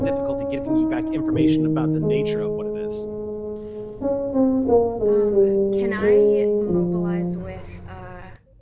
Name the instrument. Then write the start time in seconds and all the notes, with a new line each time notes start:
tuba
0.00 C#4
0.65 D#4
1.34 D#3
2.01 G#3
4.01 C#4
4.33 C4
4.68 A#3
4.99 G#3
5.32 G3
6.00 G#3
6.68 F3